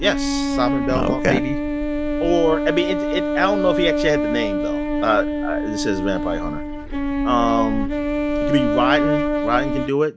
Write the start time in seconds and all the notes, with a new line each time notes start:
0.00 C#4
1.01 D4
6.91 C#4
7.89 D4